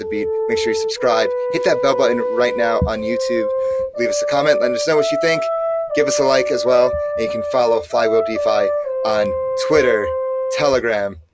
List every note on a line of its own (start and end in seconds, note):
0.00 0.96 A4
0.96 2.92 B4
2.94 3.92 C5
3.93 4.92 D5
4.92 5.90 E5
5.90 7.86 D5
7.90 8.35 E5
8.35 8.84 D5
8.84 10.81 C5